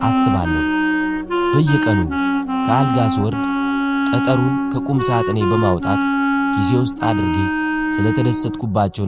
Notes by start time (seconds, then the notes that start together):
0.00 C4
0.41 D#4
1.27 F4
1.63 D#4
2.07 C#4
2.44 C4
3.29 C#4
4.95 F#4
5.36 F4
5.77 C#4
6.96 D#4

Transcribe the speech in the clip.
አስባለሁ። በየቀኑ ከአልጋ ስወርድ ጠጠሩን ከቁም ሳጥኔ በማውጣት ኪሴ ውስጥ አድርጌ ስለተደሰትኩባቸው